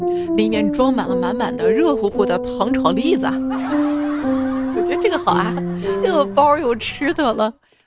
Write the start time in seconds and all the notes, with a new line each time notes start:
0.00 F4
0.25 E4
0.53 D4
0.78 C4
1.06 B3
1.59 A3
2.14 B3
2.66 C4
3.69 D4
4.22 C4
4.73 F4
5.29 F3
5.82 G3